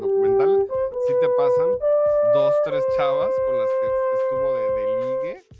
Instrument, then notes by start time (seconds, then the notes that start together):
horn
0.00 G4
0.69 C5
0.92 B4
1.80 D5
2.69 C5